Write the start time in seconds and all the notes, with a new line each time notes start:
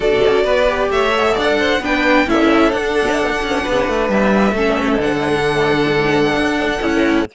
0.00 D4 F#4 A4 D5
0.24 C#4
0.44 B3 B4
0.68 G4
0.90 A3 C#5 E5
1.10 A4
1.33 D4 D5
1.39 F#5
1.59 C5
1.80 B3 D4 B4 G5
2.26 C#4 E4 A4 E5
2.71 D4 F#5
3.42 C#4
3.63 B3 B4
3.87 A3
4.08 G3 E5
4.52 A3 C#4 A4
4.98 D3 D4 F#5
6.34 D4
6.81 C#4 E4